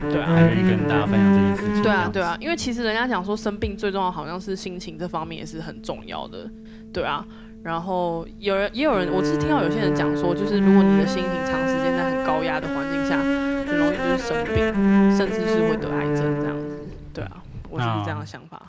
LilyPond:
\new Staff \with { instrumentName = "cello" } { \time 4/4 \tempo 4 = 114 d8 e8 fis8 d8 g4 gis4 | a1~ | a1~ | a1~ |
a4 d2. | g4 c'2. | cis'2 d'8 c'8 ais8 a8 | g4 a4 d2 | }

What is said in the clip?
对啊还，愿意跟大家分享这件事情。对啊，对啊，，因为其实人家讲说生病最重要好像是心情这方面也是很重要的，对啊。然后有人也有人，我是听到有些人讲说，就是如果你的心情长时间在很高压的环境下，很容易就是生病，甚至是会得癌症这样子。对啊，我是这样的想法。